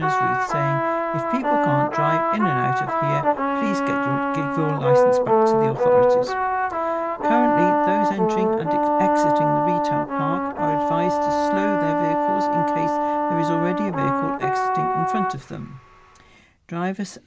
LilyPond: \new Staff \with { instrumentName = "trombone" } { \time 4/4 \tempo 4 = 125 fis'4 e'2 d'4 | e'4 fis'4 e'8. d'16 cis'4~ | cis'2 b4 a4 | b4 fis'4 e'4 d'4~ |
d'4 a4 d'2~ | d'4 cis'4 d'2~ | d'1~ | d'4 cis'4 fis'2 | }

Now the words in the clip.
as Ruth, saying, If people can't drive in and out of here, please get your, give your licence back to the authorities. Currently, those entering and ex- exiting the retail park are advised to slow their vehicles in case there is already a vehicle exiting in front of them. Drivers